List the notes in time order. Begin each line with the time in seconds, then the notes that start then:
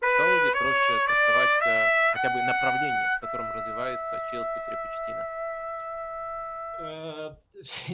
0.02 B4
0.54 C#5
1.07 D5
1.60 E5
2.15 F#5
3.21 E5